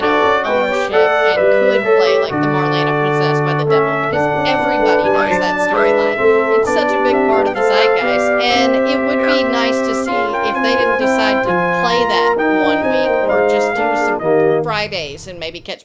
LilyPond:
<<
  \new Staff \with { instrumentName = "trumpet" } { \time 4/4 \tempo 4 = 131 d''4 g''4 fis''4 e''4~ | e''4 d''2. | e''4 fis''2 gis''8 a''8~ | a''8 e''2 d''4 e''8 |
f''16 g''16 f''2 e''4.~ | e''2 f''8 g''8 gis''4 | g''4 gis''4 ais''4 g''4 | gis''8 g''8 f''2 dis''4 | }
  \new Staff \with { instrumentName = "horn" } { \time 4/4 a'4 b'8 cis''8 d''2 | cis''4 a'2.~ | a'2 b'4. c''8 | d''8 b'4 a'4. g'4~ |
g'8 c''4 d''4 c''4.~ | c''2 gis'8 ais'8 c''4~ | c''2 ais'2 | c''2 ais'8 gis'8 g'4 | }
  \new Staff \with { instrumentName = "trombone" } { \time 4/4 fis'4. g'8 a'4 b'4 | a'8 g'8 fis'2. | cis'4 d'2.~ | d'4. c'4 d'4.~ |
d'8 a'4 g'2~ g'8~ | g'2 f'2 | e'4 f'2 dis'4~ | dis'2 d'4 ais4 | }
  \new Staff \with { instrumentName = "tuba" } { \time 4/4 d'8 cis'8 b4 a4 g4 | a4 d2. | a4 d'8 cis'8 b8 a8 g8 fis8~ | fis8 gis4 a4 b4 c'8 |
b8 a4 b4 c'4.~ | c'2 cis'4 c'8 ais8 | c'4 f4 ais4 dis'8 d'8 | c'8 ais8 gis4 ais4 dis4 | }
>>